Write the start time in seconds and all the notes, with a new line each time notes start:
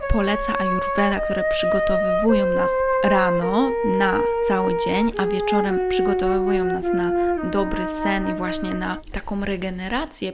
0.00 C#5
1.14 D#5
2.28 C5
3.41 A#4
5.13 G#4
5.66 F#4
6.81 F4
7.37 D#4